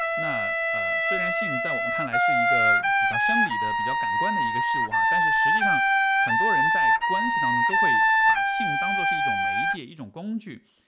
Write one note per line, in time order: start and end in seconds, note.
0.00 2.09 E5
2.12 2.82 F5
2.83 3.12 G5
3.12 3.47 G#5
3.49 4.88 A#5
4.90 5.60 A5
5.60 6.28 G5
6.28 6.98 A5
7.01 7.70 A#5
7.70 8.35 A5
8.35 9.75 G5